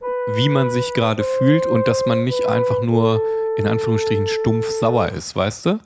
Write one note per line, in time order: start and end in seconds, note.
0.01 1.15 B4
1.17 2.28 C5
2.28 2.85 B4
2.89 5.13 A4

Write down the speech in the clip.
wie man sich gerade fühlt und dass man nicht einfach nur in Anführungsstrichen stumpf sauer ist, weißt du?